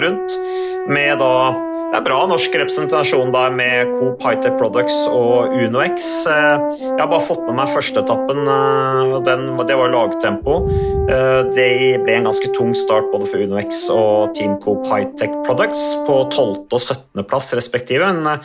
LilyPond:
\new Staff \with { instrumentName = "horn" } { \time 4/4 \tempo 4 = 115 fis'2 e'2 | fis'2. b4 | c'4 d'4 c'4 f'8 e'8 | d'4 c'8 d'8 e'8 d'8 c'4 |
a'4 g'8 f'8 e'2 | g'1~ | g'2 e'8 f'8 e'8 d'8 | c'4 d'2. | }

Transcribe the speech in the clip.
rundt, med da det er bra norsk representasjon der med Coop Hightech Products og UnoX. Eh, jeg har bare fått med meg førsteetappen, det var lagtempo. Det ble en ganske tung start både for UnoX og Team Coop Hightech Products på 12. og 17. plass respektive.